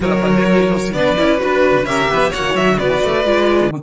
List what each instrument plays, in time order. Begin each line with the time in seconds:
0.00 cello F#3, viola F#4, violin A#4 C#5
0.92 cello B3, viola D4, violin B4 D5
1.17 cello C#4, viola E4
1.37 cello D4, viola F#4, violin B4
1.84 cello C#4, viola G4, violin A#4 E5
2.08 cello B3, violin B4
2.29 cello A#3, viola F#4, violin C#5 F#5
2.54 cello F#3, violin E5
2.78 cello B3, violin B4 D5
3.03 cello A3
3.25 cello G#3, viola F4